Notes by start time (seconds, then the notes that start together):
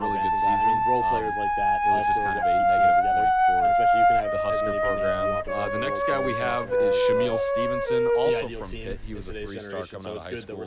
0.00 A5
1.20 G#5
2.41 F5
3.00 F#5
3.61 F5
4.22 D#5
5.46 C#5
6.68 B4
7.27 C#5
7.85 A#4